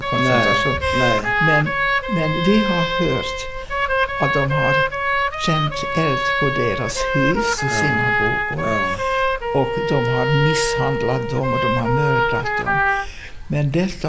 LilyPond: \new Staff \with { instrumentName = "oboe" } { \time 4/4 \tempo 4 = 147 cis''2 c''4 gis'4 | cis''4 c''2.~ | c''4 cis''8 c''8 cis''4 c''4 | cis''4 dis''4 cis''2~ |
cis''4 c''4 ais'8 gis'4.~ | gis'4 cis''4 c''4 ais'4~ | ais'1 | c''4 ais'4. gis'8 g'4 | }